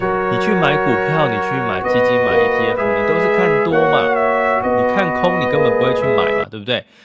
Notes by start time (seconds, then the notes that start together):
0.00 F#3 F#4 A#4 C#5
1.82 B3 B4 D#5
2.31 A#3
2.77 G#3 G#4 E5
3.69 A#3 F#4 C#5 F#5
4.15 E5
4.62 B3 B4 D#5
5.53 A#3 G#4
5.98 G#3 E5